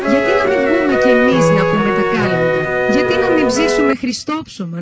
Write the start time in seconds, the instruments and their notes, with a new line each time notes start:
0.00 double bass C#4, cello G#4, horn C#5, trumpet E5
0.24 double bass B3
0.44 double bass A#3, cello F#4, trumpet F#5
0.66 trumpet E5
0.89 double bass B3, horn B4, trumpet D#5
1.31 double bass E3, cello G#4, trumpet C#5
1.76 double bass F#3, cello F#4, horn A#4
2.18 double bass B2, horn B4, trumpet D#5
2.62 double bass B3, cello B3, horn F#4
3.09 double bass A#3
3.52 double bass G#3, horn G#4, trumpet E5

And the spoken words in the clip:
Γιατί να μην βγούμε κι εμείς να πούμε τα κάλαντα; Γιατί να μην ψήσουμε χριστόψωμα,